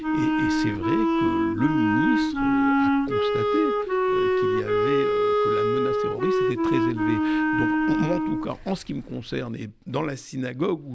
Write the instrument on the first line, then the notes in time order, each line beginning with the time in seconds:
clarinet
0.00 D#4
0.79 E4
1.56 D#4
2.31 C#4
3.07 G#4
3.86 F#4
4.63 G#4
6.16 F#4
6.54 E4
6.93 D#4